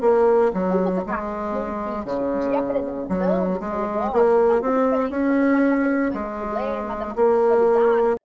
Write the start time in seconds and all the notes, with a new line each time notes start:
0.00 A#3
0.53 F#3
1.05 G#3
2.04 C#3
3.08 F#3
3.60 G#3
4.12 A#3
4.61 C4
5.10 C#4
6.13 G#3
7.15 A#3